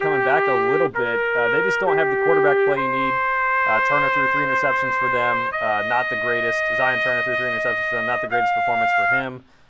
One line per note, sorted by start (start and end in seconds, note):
0.00 0.91 G4
0.94 1.86 A#4
1.86 2.76 G4
2.76 5.51 C5
5.51 8.28 D#5
8.31 9.23 F5